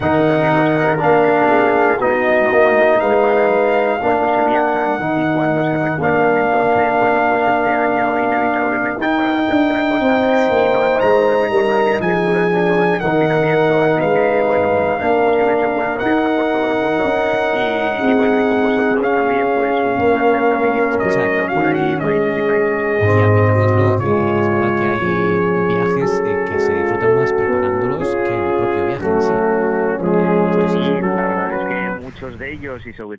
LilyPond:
<<
  \new Staff \with { instrumentName = "trumpet" } { \time 4/4 \tempo 4 = 60 fis''4 f''4 dis''4 f''4~ | f''8 fis''4. f''2~ | f''4 g''2 ais''4 | gis''4 fis''4 f''2 |
fis''2. f''4~ | f''4 dis''8 f''16 fis''16 dis''2 | cis''2 a'2 | gis'4 fis'4 gis'4 a'8 b'8 | }
  \new Staff \with { instrumentName = "horn" } { \time 4/4 ais'4. gis'8 fis'4 b'4 | ais'1~ | ais'2 c''4. ais'8 | gis'4 ais'4 b'4 ais'4~ |
ais'2 gis'2 | ais'4. fis'8 gis'4. fis'8 | f'4 gis'4. fis'16 f'16 fis'4 | f'4 cis'2. | }
  \new Staff \with { instrumentName = "trombone" } { \time 4/4 dis'4 d'4 dis'2 | d'4 dis'4 d'2~ | d'4 dis'2.~ | dis'8 d'8 dis'2 d'4 |
dis'2. cis'4~ | cis'2. c'4 | gis4 cis'2.~ | cis'4 a4 gis4 fis4 | }
  \new Staff \with { instrumentName = "tuba" } { \time 4/4 dis4 ais4 b8 ais8 gis4 | ais4 dis4 ais2~ | ais4 dis'8 d'8 c'8 ais8 gis8 g8 | f4 dis4 gis4 ais4 |
dis'4 cis'4 c'4 cis'4 | ais4 fis8 dis8 gis4 gis,4 | cis4 f4 fis8 gis8 a8 b8 | cis'4 fis4 f4 fis4 | }
>>